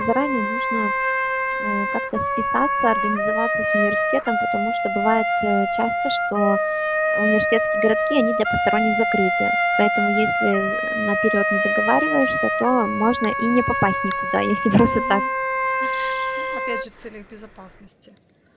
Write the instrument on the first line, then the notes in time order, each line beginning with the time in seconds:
trumpet
0.00 C5
2.14 C#5
3.15 D#5
4.25 F5
6.34 D#5
8.44 F5
10.53 D#5
12.64 C#5
14.78 C5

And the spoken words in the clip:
заранее нужно э, как-то списаться, организоваться с университетом, потому что бывает э, часто, что университетские городки, они для посторонних закрыты. Поэтому если наперед не договариваешься, то можно и не попасть никуда, если просто так. Мгм. Опять же, в целях безопасности.